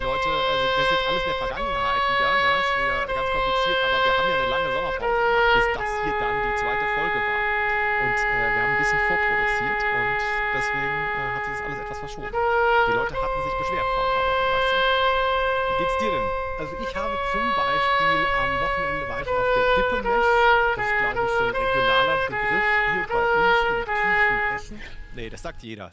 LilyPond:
\new Staff \with { instrumentName = "oboe" } { \time 4/4 \tempo 4 = 78 c''2 cis''2 | c''2~ c''8 ais'4 gis'8~ | gis'1~ | gis'1 |
ais'4 c''2.~ | c''2 cis''2~ | cis''4 b'4 ais'4 gis'8 ais'8 | c''4 gis'4 ais'4 gis'4 | }